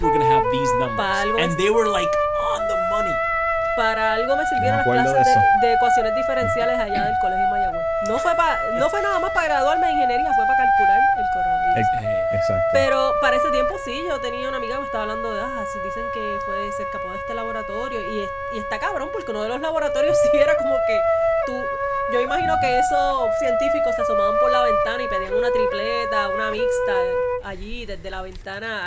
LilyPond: \new Staff \with { instrumentName = "flute" } { \time 4/4 \tempo 4 = 70 a'8 b'8 cis''4 d''4 e''4~ | e''4 fis''4 g''8 fis''8 e''4 | fis''4 e''2 fis''4 | g''4 fis''4 e''4 d''4 |
cis''1~ | cis''2. d''4 | e''4 cis''4 fis''4 e''4 | d''4 cis''8 b'8 cis''4 b'4 | }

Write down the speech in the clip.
we're gonna have these numbers. And es- they were like on the money. Para algo me sirvieron las de clases de, de ecuaciones diferenciales allá del colegio Mayagüez. No fue pa- no fue nada más para graduarme de ingeniería, fue para calcular el coronavirus. Exacto. Pero para ese tiempo sí, yo tenía una amiga que me estaba hablando de, ah, se dicen que fue, se escapó de este laboratorio y, es- y está cabrón porque uno de los laboratorios sí era como que tú, yo imagino que esos científicos se asomaban por la ventana y pedían una tripleta, una mixta eh, allí desde la ventana